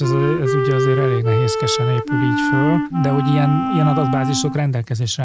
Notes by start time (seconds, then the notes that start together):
0.00 F4
0.41 G4
1.22 A4
2.05 D4
2.90 C4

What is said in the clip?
ez, ez ugye azért elég nehézkesen épül így föl, de hogy ilyen, ilyen adatbázisok rendelkezésre